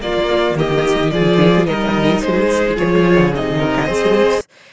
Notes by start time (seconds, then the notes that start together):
0.00 A#3 F4 D5
0.55 D#3 G4 D#5
1.10 F3 F4 G#4 D5
1.66 G3 D#4 A#4 D#5
2.21 G#3 G#4 C5
2.76 F3 F4 C#5
3.32 C3 D#4 D#5
3.58 A#4
3.85 C4 G#4 C5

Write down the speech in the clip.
voor de mensen die het niet weten, je hebt Armeense roots, ik heb Mhm. eh, Marokkaanse roots.